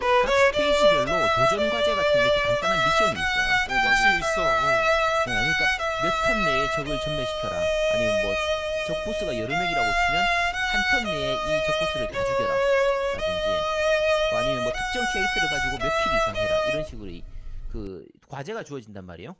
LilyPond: \new Staff \with { instrumentName = "violin" } { \time 4/4 \tempo 4 = 114 b'8 cis''8 d''4 e''4 d''4~ | d''4 e''4 fis''4 g''4 | e''2 fis''4 e''4~ | e''4 dis''2.~ |
dis''2 f''2 | fis''4 dis''2 cis''4~ | cis''4 dis''2. | fis''2 e''4 dis''4 | }